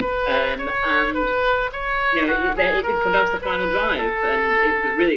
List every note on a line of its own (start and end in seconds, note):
0.00 0.57 B4
0.58 1.14 C#5
1.14 1.70 B4
1.72 2.27 C#5
2.27 2.55 F#4
2.55 2.83 G#4
2.83 3.39 A#4
3.41 3.97 B4
3.97 5.10 A4